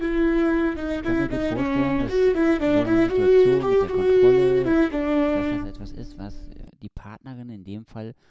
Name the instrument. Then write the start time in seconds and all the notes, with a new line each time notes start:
viola
0.00 E4
0.76 D#4
1.04 E4
1.30 D#4
1.56 C#4
2.09 F#4
2.34 E4
2.60 D4
2.85 E4
3.09 F#4
3.62 G4
3.88 F#4
4.64 E4
4.91 D4